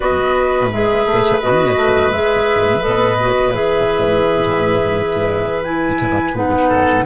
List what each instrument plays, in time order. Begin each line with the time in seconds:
0.00 bassoon B3, clarinet F#4, oboe B4, flute D#5
0.71 bassoon G#3, clarinet G#4, flute E5
1.05 bassoon A3
1.41 bassoon B3, clarinet F#4, flute D#5
1.76 bassoon A3
2.10 bassoon G#3, clarinet G#4, flute E5
2.81 bassoon B3, clarinet A4, flute D#5
3.20 clarinet F#4
3.53 bassoon E3, clarinet G#4, flute E5
5.64 clarinet E4, flute G#5
6.34 bassoon B3, clarinet D#4, flute F#5
6.68 oboe A4